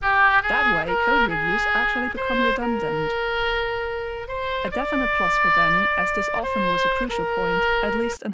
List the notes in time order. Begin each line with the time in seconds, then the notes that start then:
0.02 G4
0.42 G#4
0.87 A#4
1.29 G#4
2.16 C5
2.61 A#4
4.28 C5
4.71 D5
6.42 C5
7.08 A#4